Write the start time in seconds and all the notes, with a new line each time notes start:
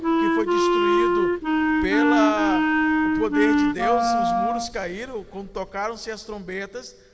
0.00 E4
0.44 F4
1.41 D#4
1.87 D4
2.33 D#4
3.28 D4
3.76 A#3